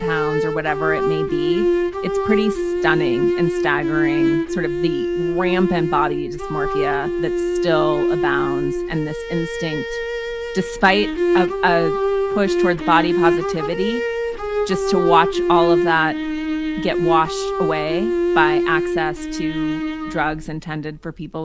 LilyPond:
\new Staff \with { instrumentName = "viola" } { \time 4/4 \tempo 4 = 94 a'4 g'4 f'4 g'4 | f'2 e'4 f'4~ | f'2 g'4 f'4~ | f'2 ais'2~ |
ais'4 dis'8 f'8 g'4. f'8 | dis'8 f'8 g'16 gis'16 ais'4 gis'8 g'4 | f'4 dis'4. f'8 g'4 | f'2 dis'2 | }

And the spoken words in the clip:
pounds or whatever it may be. It's pretty stunning and staggering, sort of the rampant body dysmorphia that still abounds, and this instinct, despite a, a push towards body positivity, just to watch all of that get washed away by access to drugs intended for people